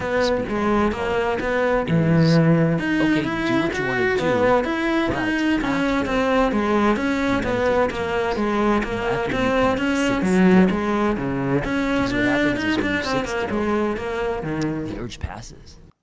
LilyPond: \new Staff \with { instrumentName = "cello" } { \time 4/4 \tempo 4 = 129 b4 gis4 ais4 b4 | e2 dis'4 e'4 | fis'4 b4 e'4 dis'4 | cis'4 c'4 gis4 cis'4 |
b4 ais4 gis4 ais4 | c'4 cis'4 fis4 gis4 | cis4 cis'4 d'4 dis'8 d'8 | c'8 ais8 gis4 ais4 dis4 | }